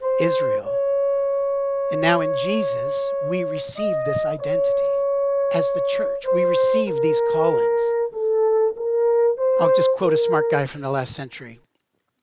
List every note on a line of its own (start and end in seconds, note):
0.00 0.62 C5
0.63 3.75 C#5
3.75 4.38 D#5
4.39 6.24 C#5
6.24 6.86 C5
6.87 8.12 A#4
8.12 8.75 A4
8.76 9.37 A#4
9.37 9.99 C5
10.02 10.64 A#4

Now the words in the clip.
Israel. And now in Jesus, we receive this identity as the church. We receive these callings. I'll just quote a smart guy from the last century.